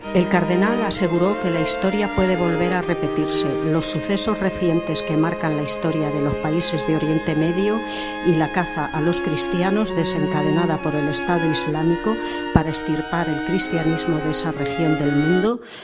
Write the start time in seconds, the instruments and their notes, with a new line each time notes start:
0.00 cello G3, viola D#4, violin A#4 D#5
0.93 cello A3, violin C5 F5
1.88 cello A#3, viola D4, violin A#4
2.35 violin G#4
2.79 cello D#3, viola D#4, violin G4 D#5
3.75 cello G#3, violin C5
4.68 viola G#4
6.58 violin G#5
7.04 viola D#4
8.87 cello C#4, viola F4
8.95 violin C#5
9.83 cello F#3, viola F#4, violin A#5
10.78 cello C#4, viola F4, violin G#5
11.27 violin B4
11.72 cello D4, violin A#4 A#5
12.65 viola D#4, cello D#4, violin F#5
13.59 cello C4, violin G#4
14.50 viola C#4, cello C#4
14.57 violin F5
15.02 viola D#4, violin F#5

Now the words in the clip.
El cardenal aseguró que la historia puede volver a repetirse. Los sucesos recientes que marcan la historia de los países de Oriente Medio y la caza a los cristianos desencadenada por el Estado Islámico para estirpar el cristianismo de esa región del mundo